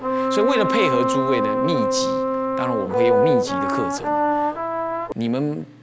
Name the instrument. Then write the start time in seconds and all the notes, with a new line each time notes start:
trombone
0.00 C4
2.91 B3
3.46 C#4
4.01 D4
4.55 E4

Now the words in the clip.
所以为了配合诸位的密集，当然我们会用密集的课程。你们